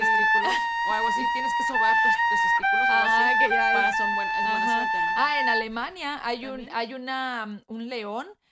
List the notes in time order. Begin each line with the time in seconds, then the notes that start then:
0.00 A5
0.41 A#5
1.73 A5
2.16 A#5
2.62 G5
3.04 A5
3.49 G5
3.92 A5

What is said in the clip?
testículos o algo así, tienes que sobar tus, tus testículos o algo Ah, así. que ya es- Para son buena, es buena suerte, ¿no? Ah, en Alemania hay un, hay una, mm, un león